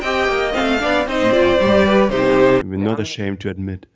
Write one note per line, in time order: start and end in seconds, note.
0.00 0.27 C4
0.00 0.52 G4
0.00 0.80 D#5
0.00 0.52 G5
0.27 0.53 A#3
0.52 0.78 C4
0.52 1.06 F5
0.59 0.83 A3
0.79 1.06 B3
0.79 1.05 D4
0.79 1.07 D5
1.06 1.58 C4
1.06 1.32 D#4
1.06 1.85 C5
1.06 1.32 D#5
1.32 1.58 F4
1.32 2.09 D5
1.60 2.09 G3
1.60 2.10 G4
1.85 2.11 B4
2.09 2.61 C3
2.09 2.61 D#4
2.09 2.61 G4
2.09 2.61 C5